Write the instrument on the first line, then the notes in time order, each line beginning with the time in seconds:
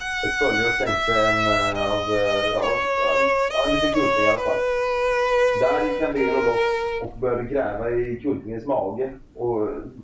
violin
0.00 F#5
0.85 E5
1.74 D#5
2.62 C#5
3.50 D#5
3.94 C#5
4.36 B4
6.16 A#4